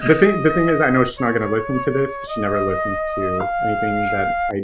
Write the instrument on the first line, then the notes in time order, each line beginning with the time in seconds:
flute
0.00 D#5
1.16 C#5
2.27 D#5
3.39 F5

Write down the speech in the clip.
the thing, the thing is, I know she's not going to listen to this because she never listens to anything that I